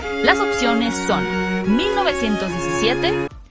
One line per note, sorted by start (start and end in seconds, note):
0.00 1.24 C#4
0.00 0.85 C#4
0.00 0.84 G#4
0.00 0.80 F5
0.80 1.65 F#3
0.80 1.66 A#4
0.80 1.63 F#5
1.26 2.47 F#4
1.65 2.47 C#4
1.65 2.07 B4
1.65 3.28 G#5
2.07 2.28 C#5
2.28 2.48 D#5
2.47 3.28 C#3
2.47 3.28 F4
2.47 2.90 C#5
2.90 3.28 G#4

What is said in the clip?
Las opciones son 1917,